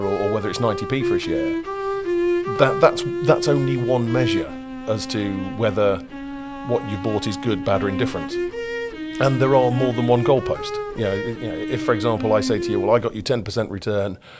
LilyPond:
\new Staff \with { instrumentName = "viola" } { \time 4/4 \tempo 4 = 148 gis'4 g'4. f'8 e'4 | g'4 f'4 g'4 f'4~ | f'2 e'4 c'4~ | c'2. cis'4~ |
cis'2. c'4 | cis'8 f'8 ais'4 dis'2 | cis'8 dis'8 f'8 fis'8 gis'4 ais'4 | dis'2 c'4 f'4 | }